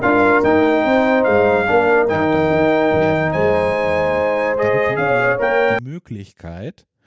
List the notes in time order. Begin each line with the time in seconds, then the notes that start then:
0.00 D4 F4 A#4 F5
0.43 D#4 G5
0.83 C4 C5
1.23 G#3 F5
1.66 A#3 D4 A#4
2.08 D#3 D#4 G5
2.50 D#4
2.93 D#3
3.32 G#3 C5 G#5
4.57 G#4 D#5
4.96 C#4 C#5 F5
5.38 A#3 A#4 G5